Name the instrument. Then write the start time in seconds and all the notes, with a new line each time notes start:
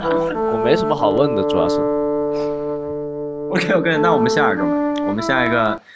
bassoon
0.00 E3
0.32 A3
0.95 D3
3.92 A3
4.54 D4
5.16 E4